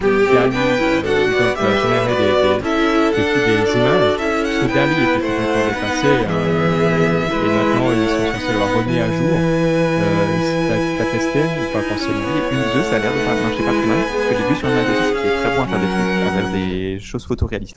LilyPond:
<<
  \new Staff \with { instrumentName = "violin" } { \time 4/4 \tempo 4 = 115 g'4 g''4 fis''4 e''4 | d''4 e''4 fis''4 d''4 | e''8 fis''8 g''4 fis''2 | e''2. fis''4~ |
fis''4 gis''2.~ | gis''1 | fis''2 gis''2 | fis''4 f''4 fis''2 | }
  \new Staff \with { instrumentName = "violin" } { \time 4/4 g'4 b'4 a'8 d''8 b'4~ | b'4 a'2.~ | a'4 b'4 c''4 b'4 | gis'2 b'4 cis''4 |
b'1~ | b'2. cis''4~ | cis''4 b'2. | a'8 gis'4. ais'2 | }
  \new Staff \with { instrumentName = "viola" } { \time 4/4 b8 c'8 d'8 e'8 fis'4 g'4 | fis'4 e'4 d'4 fis'4 | e'2. dis'4 | b2 e'2 |
dis'4 e'2.~ | e'1~ | e'4 dis'4 e'4 gis8 d'8 | dis'4 cis'2. | }
  \new Staff \with { instrumentName = "cello" } { \time 4/4 g8 a8 b8 cis'8 d'8 b8 g8 a8 | b4 cis'4 d'2 | cis'4 b4 a4 b4 | e2 gis4 a4 |
b4 e2.~ | e4 e'4. dis'8 cis'8 b8 | a2 gis8 a8 b4 | c'4 cis'4 fis2 | }
>>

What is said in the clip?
Dali, euh, donc, a généré des, des, des, fou- des images, parce que Dali était complètement dépassé, hein, et, et maintenant, ils sont censés l'avoir remis à jour. Euh, T'as as testé ou pas forcément? une ou deux, ça a l'air de pas marcher pas trop mal. Ce que j'ai vu sur internet aussi, c'est qu'il est très bon à faire des trucs, à faire des choses photoréalistes.